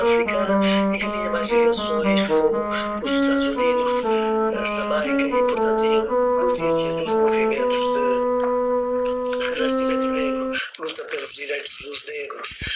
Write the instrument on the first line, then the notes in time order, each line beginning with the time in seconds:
bassoon
0.00 A#3
0.25 G#3
0.47 G3
1.01 G#3
1.48 A#3
1.76 G#3
2.02 G3
2.27 D#3
2.51 G#3
3.03 C#4
3.55 B3
4.02 A3
4.53 G#3
5.03 C#4
5.30 B3
5.54 A3
6.08 B3
6.57 E3
7.05 A3
7.55 B3
9.56 C4